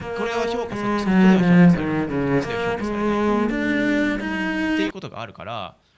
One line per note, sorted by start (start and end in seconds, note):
0.00 0.70 A#3
0.71 1.06 G#3
1.06 1.39 F#3
1.39 1.73 F3
1.76 2.09 D#3
2.09 2.43 C#3
2.43 2.78 A#3
2.80 3.49 G#3
3.49 4.19 D4
4.20 4.90 D#4